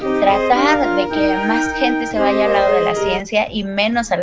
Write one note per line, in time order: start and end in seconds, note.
0.00 0.53 C4
0.00 0.27 D#4
0.00 0.27 G4
0.00 0.53 D#5
0.27 0.53 G#4
0.27 0.54 C5
0.53 1.06 D4
0.53 0.79 G4
0.53 2.14 A#4
0.53 1.08 F5
0.80 1.07 F4
1.07 2.13 D#4
1.07 2.17 D#4
1.07 2.15 G5
2.14 2.43 C4
2.14 2.66 G4
2.14 2.93 C5
2.14 3.20 D#5
2.43 2.66 A#3
2.66 2.93 G#3
2.66 3.19 G#4
2.94 3.20 G3
2.94 3.20 A#4